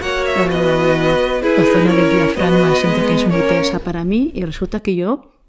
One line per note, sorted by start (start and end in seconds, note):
0.00 0.48 A#3
0.00 1.41 F#4
0.00 0.48 C#5
0.00 0.25 F#5
0.25 0.49 E5
0.48 1.43 B3
0.48 1.42 B4
0.48 1.42 D#5
1.41 2.35 E4
1.41 1.64 E4
1.41 1.89 G#4
1.41 1.87 B4
1.64 1.88 D#4
1.87 2.35 C#4
1.87 2.34 A#4
1.87 2.34 C#5
2.34 2.82 B3
2.34 2.82 F#4
2.34 3.29 B4
2.34 3.29 D#5
2.82 3.29 G#3
2.82 3.29 B3
3.29 3.76 A#3
3.29 3.79 C#4
3.29 3.79 A#4
3.29 3.76 C#5